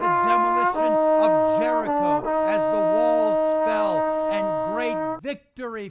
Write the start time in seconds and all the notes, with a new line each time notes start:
0.00 F4
0.74 D#4
1.85 D4
2.25 D#4